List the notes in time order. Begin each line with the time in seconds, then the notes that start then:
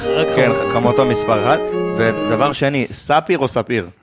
0.00 A#3 C#4 G4 D#5
0.40 C#5
0.84 G#3 D#4 G#4 D#5
1.29 F#3
1.69 F3 G#3 C#5
2.12 D#3